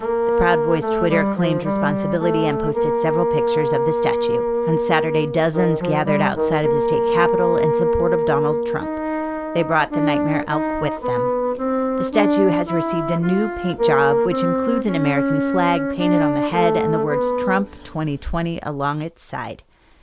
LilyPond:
\new Staff \with { instrumentName = "bassoon" } { \time 4/4 \tempo 4 = 109 ais4. a8 g8 f8 g4 | a4 ais2.~ | ais2 dis8 f8 g8 dis8 | ais1 |
dis'2 d'4 dis'4 | b4 c'4 d'4 e'4 | f'4 ais4 c'4 cis'4~ | cis'4 d'4 a4 b4 | }